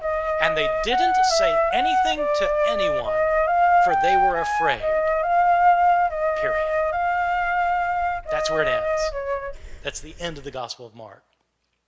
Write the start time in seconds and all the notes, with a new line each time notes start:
0.00 D#5
0.87 F#5
1.30 E5
1.70 F#5
2.16 D5
3.03 D#5
3.47 F5
3.88 G5
4.32 G#5
4.80 D#5
5.23 F5
6.09 D#5
6.92 F5
8.25 D#5
9.11 C#5